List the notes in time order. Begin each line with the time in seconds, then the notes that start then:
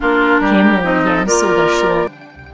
0.00 A#3 D4 F4 A#4
0.39 G3 G4
0.81 C4 D#4 D#5
1.04 A4
1.25 A#3 F4 A#4 D5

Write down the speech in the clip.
田母严肃地说